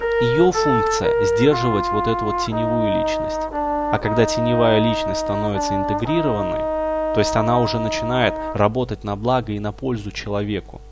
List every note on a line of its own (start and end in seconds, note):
0.00 0.49 A#4
0.53 1.02 A4
1.02 1.51 A#4
1.51 2.51 F4
2.51 3.51 D#4
3.51 4.02 D4
4.02 5.53 D#4
5.53 6.03 D4
6.05 8.57 D#4